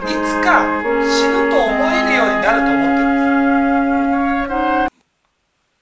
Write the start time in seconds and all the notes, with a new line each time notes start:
0.00 G#3 D#4 G#4 C5
0.82 A#3 C#4 C#5
1.62 G#3 C4 D#5
2.43 C#4 F5
4.11 C#5
4.48 D#4 C5 F#5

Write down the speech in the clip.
いつか死ぬと思えるようになると思ってるんです。うん。